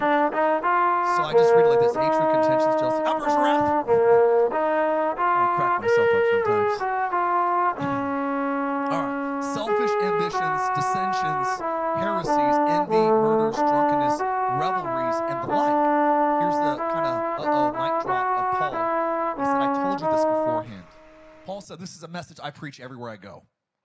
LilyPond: \new Staff \with { instrumentName = "trombone" } { \time 4/4 \tempo 4 = 93 d'8 dis'8 f'4 ais4 dis'4~ | dis'4 d'4 ais4 dis'4 | f'4 ais'4 gis'8 fis'8 f'4 | cis'2. gis'4 |
fis'2 e'4 d'4 | a4 d'4 fis'4 e'4 | d'2 e'4 d'8 e'8 | fis'4 e'4 cis'4 dis'4 | }